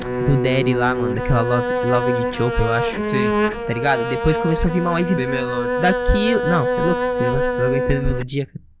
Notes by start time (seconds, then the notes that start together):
0.00 B2
1.17 B3
2.33 A#3
2.96 G#3
3.51 A#3
4.67 B3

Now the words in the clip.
Do Daddy lá, mano, daquela Love, Love and Chope, eu acho. Sim, Tá ligado? Depois começou a vir uma wave bem melódico. daqui. Não, você é louco? Você vai aguentando melodia, cara.